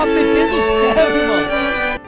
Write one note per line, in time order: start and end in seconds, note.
0.00 0.47 C#4
0.00 0.51 E4
0.00 0.50 A4
0.00 0.98 A5
0.47 0.97 A3
0.47 1.49 A4
0.47 0.97 C#5
0.97 1.49 D4
0.97 1.95 D5
0.97 1.48 F#5
1.48 1.74 C#4
1.48 1.97 B4
1.48 1.97 G5
1.74 1.97 B3